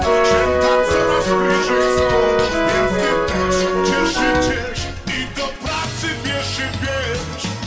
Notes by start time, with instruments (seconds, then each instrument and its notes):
0.00 bassoon A#3, clarinet F#4, oboe C#5, flute E5
0.40 bassoon B3, oboe B4, flute D#5
0.83 bassoon E3, clarinet G#4, flute C#5
1.24 bassoon F#3, clarinet F#4, oboe A#4
1.66 bassoon B2, oboe B4, flute D#5
2.10 bassoon A#3
2.47 bassoon G#3, clarinet E4, flute E5
2.69 clarinet F#4
2.89 bassoon F#3, clarinet G#4, flute D#5
3.07 bassoon E3, flute C#5
3.30 bassoon F#3, clarinet F#4
3.71 bassoon F#2, oboe A#4
3.95 clarinet E4
4.12 bassoon B2, clarinet D#4, oboe F#4, flute B4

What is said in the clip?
święta coraz bliżej są Więc ty też ciesz się, ciesz I do pracy bierz się, bierz